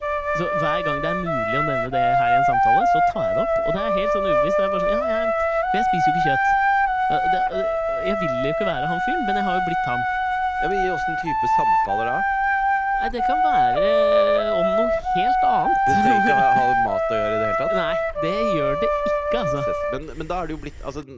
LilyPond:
\new Staff \with { instrumentName = "flute" } { \time 4/4 \tempo 4 = 96 d''2 e''4 f''4 | g''8 f''8 e''4 d''2 | e''4 fis''4 g''4 fis''4 | e''2 fis''2~ |
fis''2 a''4 g''4~ | g''4 fis''4 d''4 e''4 | fis''4 g''2 e''4~ | e''4 d''2. | }